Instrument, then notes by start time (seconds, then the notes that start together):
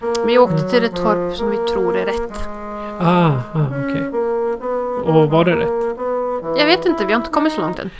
bassoon
0.01 A#3
0.44 F#3
0.91 F3
1.37 A#3
2.29 G#3
3.69 C#4
4.11 A#3
4.60 B3
5.04 A#3
5.29 G#3
5.49 A#3
5.96 B3
6.41 E3
6.86 E4
7.31 D#4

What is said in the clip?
Vi åkte Mm. till ett torp som vi tror är rätt. Ah, ah okej. Och var det rätt? Jag vet inte, vi har inte kommit så långt än.